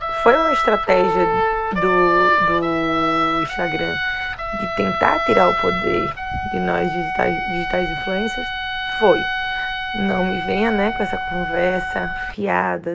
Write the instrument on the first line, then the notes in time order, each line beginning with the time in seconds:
oboe
0.00 E5
0.87 A4
1.74 D5
2.61 E5
3.48 F#5
4.38 E5
6.16 F#5